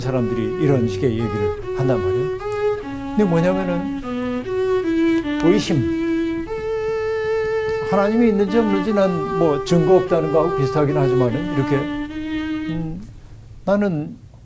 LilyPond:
\new Staff \with { instrumentName = "viola" } { \time 4/4 \tempo 4 = 149 fis'2. gis'4 | fis'2 gis'4 cis'4~ | cis'2 b4 fis'4 | e'4 d'4 e'2 |
a'1~ | a'4 d'4 g'2 | fis'4 g'2 fis'4 | d'2 dis'2 | }